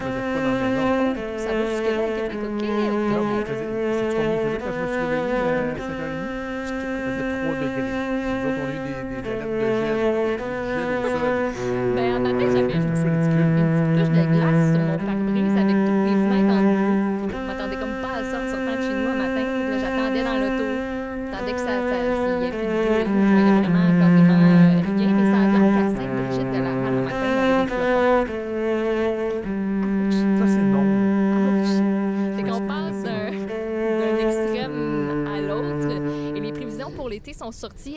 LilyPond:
\new Staff \with { instrumentName = "cello" } { \time 4/4 \tempo 4 = 52 c'4 a4 gis4 a4 | b4 c'2. | a4 b4 b,4 e4~ | e4 g2 c'4~ |
c'2~ c'8 b4 a8 | g8 f4 g4 c4 c'8 | b8 a4 g2~ g8~ | g4 a4 d2 | }